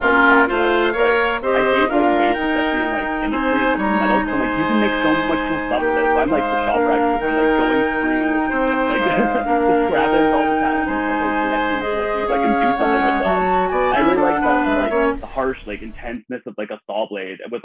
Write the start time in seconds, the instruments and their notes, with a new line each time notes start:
0.00 bassoon A#3, clarinet C#4, oboe F4, flute A#4
0.47 bassoon A3, clarinet F4, oboe C5, flute F5
0.92 bassoon A#3, clarinet A#4, oboe C#5
1.41 bassoon C4, clarinet G4, oboe C5, flute D#5
1.89 bassoon D4, clarinet F4, oboe A#4, flute F5
2.34 bassoon D#4, clarinet D#4, flute G5
3.30 bassoon C4, oboe C5, flute G#5
3.77 bassoon G3, oboe C#5, flute A#5
4.25 bassoon G#3, oboe C5, flute G#5
5.76 bassoon A#3, oboe G4, flute G5
6.26 bassoon G#3, oboe C5, flute F5
6.71 bassoon A#3, clarinet D4, oboe A#4
7.18 bassoon D#3, clarinet D#4, flute G5
8.02 bassoon D#4
8.49 bassoon C4, oboe C5
8.97 bassoon G#3, flute F5
9.42 bassoon A#3, clarinet D4, oboe A#4
9.91 bassoon D#3, clarinet D#4, flute G5
10.86 bassoon G#3, oboe C5, flute G#5
11.80 clarinet G#4, flute D#5
12.27 bassoon C#4, oboe C#5, flute F5
12.75 bassoon A3, clarinet C#4, flute F#5
12.98 bassoon G#3
13.24 bassoon F#3, clarinet F#4, flute A5
13.67 bassoon B3, oboe D5, flute G#5
13.93 bassoon C#4, clarinet E4, oboe E5
14.15 bassoon D4, clarinet D4, oboe A4, flute F#5
14.41 bassoon B3, oboe B4
14.63 bassoon G#3, flute E5
14.89 bassoon A#3, clarinet C#4, oboe C#5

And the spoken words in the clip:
all the time, and I was just like I hate like waste, especially in like industry such as metal, because I'm like, you can make so much cool stuff with this. So I'm like the shop raccoon. I'm like going through like the scrap ends all the time. I'm just like, oh, collecting, collecting, so I can do something with them. I really like that like the harsh like intenseness of like a saw blade with